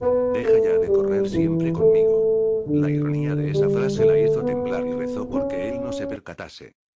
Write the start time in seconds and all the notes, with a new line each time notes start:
0.01 B3
0.44 A3
0.87 G3
1.33 E3
1.78 A3
2.66 D3
3.53 G3
3.97 A3
4.40 B3
5.33 C#4